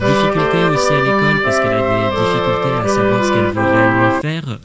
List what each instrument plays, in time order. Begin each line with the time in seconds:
0.00 bassoon G3, clarinet G4, oboe B4, flute D5
0.35 bassoon A3, oboe C5
0.71 bassoon B3, oboe D5
1.05 bassoon G3
1.42 bassoon C4, flute E5
1.76 oboe C5
2.10 bassoon F3, clarinet A4, flute D5
2.82 bassoon G3, clarinet G4, oboe B4
3.18 clarinet F4
3.53 bassoon C3, clarinet E4, oboe G4, flute C5